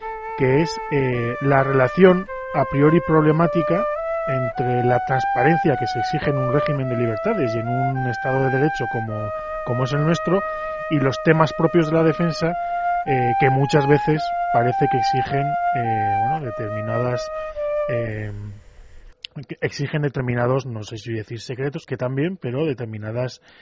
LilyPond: \new Staff \with { instrumentName = "flute" } { \time 4/4 \tempo 4 = 106 a'2 d''2 | c''2 d''4 e''4 | fis''4 g''4 fis''4 d''4 | e''4. f''8 g''2 |
dis''1~ | dis''2 f''4 g''4 | gis''4 f''4 g''4 f''4 | g''4 dis''2 d''4 | }